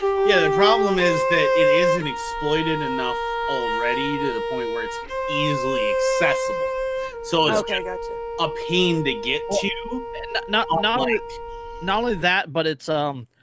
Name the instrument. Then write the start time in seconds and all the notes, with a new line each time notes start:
violin
0.00 G4
0.98 C5
2.00 A#4
5.08 C5
7.11 A#4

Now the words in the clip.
Yeah, the problem is that it isn't exploited enough already to the point where it's easily accessible. So it's Okay, gotcha. a pain to get Well, to. Not not, not only not only that, but it's um